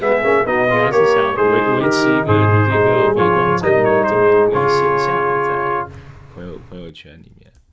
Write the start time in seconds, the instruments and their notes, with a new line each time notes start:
0.00 tuba G#3, trombone B3, horn G#4, trumpet E5
0.22 tuba A#3, trombone C#4
0.45 tuba B3, trombone D#4, horn F#4, trumpet D#5
0.70 trombone F4, horn G#4
0.90 tuba A#3, trombone G4, horn A#4, trumpet C#5
1.36 tuba G#3, horn D#4, trombone G#4, trumpet C5
1.78 tuba D#3, trombone G4, trumpet A#4
2.27 tuba G#2, trombone G#4, trumpet C5
2.70 tuba G#3, trombone D#4, horn G#4
2.93 tuba G3
3.15 tuba F3, trombone F4, trumpet C#5
3.61 tuba G3, trombone D#4, horn A#4, trumpet D#5
3.84 trumpet C#5
4.03 tuba G#3, horn G#4, trumpet C5
4.53 tuba C#3, trombone F4, trumpet C#5